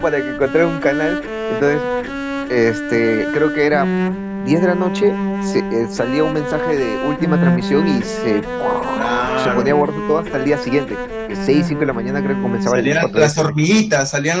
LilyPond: \new Staff \with { instrumentName = "cello" } { \time 4/4 \tempo 4 = 146 d'4 cis'4 d'4 a4 | b4 cis'4 d'2~ | d'4 fis4 g2~ | g2~ g8 c'4 b8~ |
b8 c'4 f4 g4 a8~ | a8 b4 c'8 b8 a8 g8 fis8 | gis4 a8 b8 c'8 b8 a8 g8 | f8 d8 g2. | }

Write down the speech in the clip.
para que encontrara un canal. Entonces, este, creo que era 10 de la noche, se, eh, salía un mensaje de última transmisión y se, se ponía borroso todo hasta el día siguiente que 6, 5 de la mañana creo que comenzaba salían el las hormiguitas, salían